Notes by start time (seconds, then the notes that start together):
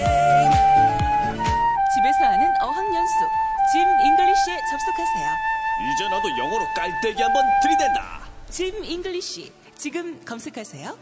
0.00 F5
0.42 G5
0.87 G#5
1.38 A#5
1.76 G5
2.67 A5
3.56 G5
4.46 A5
7.15 G5